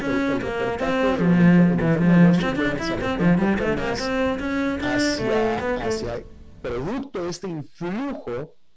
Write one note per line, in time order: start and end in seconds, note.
0.00 0.40 C#4
0.41 0.79 A#3
0.79 1.18 C4
1.18 1.78 F3
1.80 1.99 E3
1.99 2.39 F3
2.41 2.55 C4
2.55 2.75 D4
2.78 2.98 E4
3.00 3.19 C4
3.19 3.37 F3
3.37 3.57 G3
3.58 3.77 A3
3.77 3.97 A#3
3.99 4.39 C4
4.39 4.79 C#4
4.80 5.17 D4
5.17 5.57 A3
5.60 5.80 B3
5.82 6.02 A3